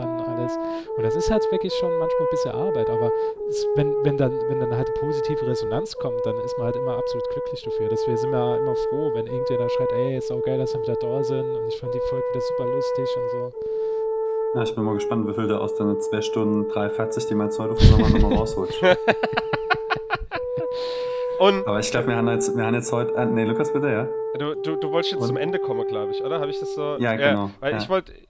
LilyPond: \new Staff \with { instrumentName = "horn" } { \time 4/4 \tempo 4 = 71 e'4 a'4 b'4 a'4 | gis'4 a'2 b'4~ | b'4 a'2 b'4 | a'2 b'2 |
a'4. gis'8 a'2~ | a'1 | b'2 g'4 a'4~ | a'4 g'2. | }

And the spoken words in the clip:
habe alles. Und das ist halt wirklich schon manchmal ein bisschen Arbeit, aber es, wenn, wenn, dann, wenn dann halt positive Resonanz kommt, dann ist man halt immer absolut glücklich dafür. Deswegen sind wir immer froh, wenn irgendjemand schreit, ey, ist auch geil, dass wir wieder da sind und ich fand die Folge wieder super lustig und so. Ja, ich bin mal gespannt, wie viel du aus deinen 2 Stunden 3,40, die mein Zeug aufgenommen nochmal rausholst. Und Aber ich glaube, wir, haben jetzt, wir haben jetzt heute. Äh, nee, Lukas, bitte, ja? du, du, du wolltest jetzt Und? zum Ende kommen, glaube ich, oder? Habe ich das so? Ja, genau, weil ja. ich wollte,